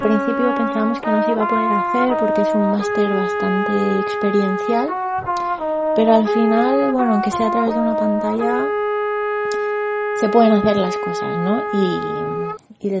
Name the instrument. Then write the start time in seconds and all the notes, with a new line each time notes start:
trombone
0.00 C#4
1.02 D#4
1.39 F4
2.08 D#4
2.79 G#4
4.88 F#4
5.25 F4
5.58 D#4
6.24 G#4
6.98 F#4
7.31 F4
7.68 D#4
8.39 G#4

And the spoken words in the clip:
principio pensábamos que no se iba a poder hacer porque es un máster bastante experiencial, pero al final, bueno, aunque sea a través de una pantalla, se pueden hacer las cosas, ¿no? Y, de